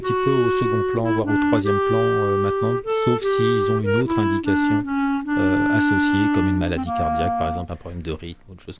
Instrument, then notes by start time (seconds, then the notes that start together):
clarinet
0.00 F#4
1.01 E4
1.23 D4
1.62 G4
2.83 A4
3.21 G4
3.83 A#4
4.05 E4
4.42 D4
4.83 C#4
5.24 D4
6.74 C4
6.85 A#3